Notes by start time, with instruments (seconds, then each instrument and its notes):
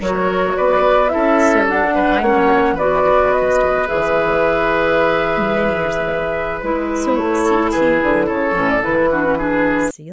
0.00 bassoon F#3, clarinet F#4, oboe A#4, flute C#5
0.56 bassoon B3, oboe B4, flute D5
1.08 clarinet E4, oboe A4, flute E5
1.15 bassoon C#4
1.67 clarinet D4, bassoon D4, flute F#5
1.94 oboe B4
2.21 bassoon A#3, clarinet C#4, oboe C#5
2.74 bassoon B3, clarinet F#4, oboe B4, flute D5
3.32 flute D#5
3.86 bassoon E3, clarinet G#4, flute E5
6.60 bassoon G#3, clarinet E4, flute B4
7.15 bassoon A3, flute C#5
7.44 oboe A4
7.70 bassoon E3, oboe G#4, flute B4
8.02 bassoon D3
8.26 bassoon C#3, oboe A4, flute C#5
8.52 bassoon A2, clarinet C#4
8.68 flute D5
8.82 bassoon E3, clarinet E4, flute B4
9.11 clarinet D4, oboe F#4
9.24 clarinet C#4
9.38 clarinet D4, oboe G#4